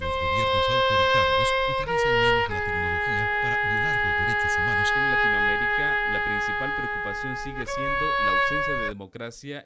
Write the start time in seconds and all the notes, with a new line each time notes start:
0.00 C5
1.86 A#4
2.49 G#4
7.66 C#5